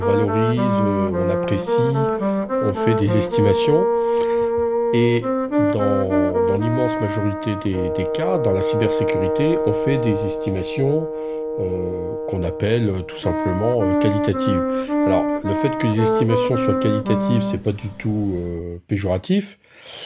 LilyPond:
\new Staff \with { instrumentName = "bassoon" } { \time 4/4 \tempo 4 = 109 ais8 a8 g4 f4 ais8 a8 | g8 c'8 a8 f8 ais2~ | ais4. c'8 d'8 c'8 d'8 ais8 | dis'2 dis2~ |
dis1~ | dis1 | dis'4 d'4 c'4 d'4 | dis'4 a8 b8 c'4 g4 | }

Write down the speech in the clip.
valorise, euh, on apprécie, on fait des estimations. Et dans, l'immense majorité des, cas, dans la cybersécurité, on fait des estimations euh, qu'on appelle euh, tout simplement euh, qualitative. Alors, le fait que les estimations soient qualitatives, c'est pas du tout péjoratif,